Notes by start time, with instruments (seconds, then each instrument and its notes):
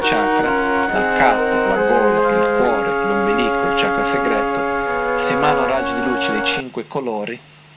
0.00 cello D#4, trombone F#4, flute A#4, clarinet F#5
0.44 cello C#4, trombone F4
0.87 cello C4, trombone D#4, flute G#4
1.36 flute A#4
1.75 cello G#3, trombone G#4, flute C5
2.22 clarinet F5
2.66 cello C#4, flute C#5
4.86 cello B3
5.73 cello A#3, trombone C#4, clarinet F#5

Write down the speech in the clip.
chakra dal capo, la gola, il cuore, l'ombelico, il chakra segreto, si emanano raggi di luce dei cinque colori,